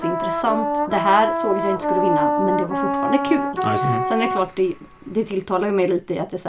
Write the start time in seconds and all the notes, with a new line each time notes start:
0.00 E4
0.45 D4
0.89 E4
1.79 D4
2.67 C#4
3.56 F#4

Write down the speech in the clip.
så intressant. Det här såg att jag inte skulle vinna men det var fortfarande kul. Ja, just det. Sen är det klart, det, det tilltalar ju mig lite i att det är så